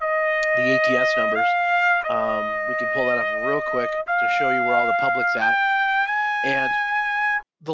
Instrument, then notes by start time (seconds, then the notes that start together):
trumpet
0.00 D#5
1.35 F5
2.03 D#5
4.06 F5
5.40 G5
6.06 G#5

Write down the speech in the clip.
the ATS numbers, um, we can pull that up real quick to show you where all the public's at. And the